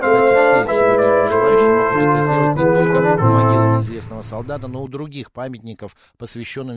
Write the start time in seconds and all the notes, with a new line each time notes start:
0.00 A3 C4 C5 F5
0.32 D4
0.66 G#3 E4 B4 E5
0.97 D5
1.28 A3 A4 C5
1.92 D3 F4
2.26 D4
2.55 E3 B3 G#4 B4
2.91 C4
3.02 D4
3.17 A2 C4 A4
3.23 E4